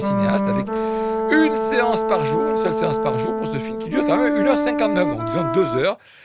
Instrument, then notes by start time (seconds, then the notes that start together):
bassoon
0.00 G3
0.65 A3
3.89 D4
5.16 E4